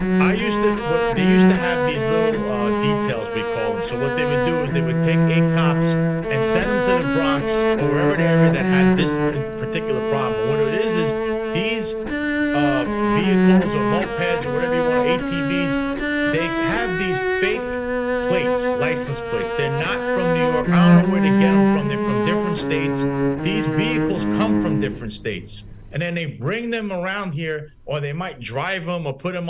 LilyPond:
\new Staff \with { instrumentName = "cello" } { \time 4/4 \tempo 4 = 77 fis8 gis8 ais8 fis8 b8 a8 gis4 | ais4 b4 e2 | a8 b8 cis'8 a8 d8 e8 fis8 d8 | a2.~ a8 d'8~ |
d'8 gis8 fis8 gis8 ais8 b4 cis'8~ | cis'8 d'8 e'8 fis'4 b4.~ | b8 ais4 b4 f8 g4 | gis4 cis4 dis4 gis,4 | }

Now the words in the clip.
I used to what they used to have these little uh, details we call them. So what they would do is they would take eight cops and send them to the Bronx or wherever the area that had this particular problem. And what it is is these uh, vehicles or mopeds or whatever you want, ATVs, they have these fake plates, license plates. They're not from New York. I don't know where to get them from. They're from different states. These vehicles come from different states. And then they bring them around here, or they might drive them or put them